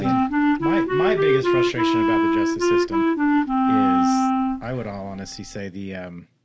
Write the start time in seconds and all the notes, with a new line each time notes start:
0.00 C4
0.29 D4
0.59 E4
0.86 F#4
1.15 G4
1.42 F4
1.75 E4
2.57 F4
2.89 E4
3.16 D4
3.45 C4